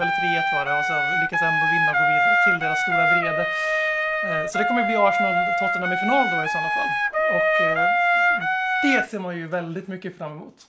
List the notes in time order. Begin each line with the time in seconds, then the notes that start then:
0.00 G5
0.65 F#5
1.31 G#5
1.93 F5
2.60 F#5
2.91 F5
3.22 D#5
4.54 F5
5.83 F#5
6.44 G#5
7.13 D#5
7.75 F5
8.40 F#5